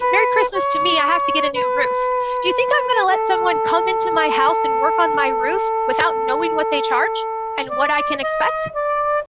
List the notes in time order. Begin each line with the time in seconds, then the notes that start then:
0.00 B4
0.52 C#5
1.53 B4
3.07 A4
7.67 D5
8.21 D#5
8.72 D5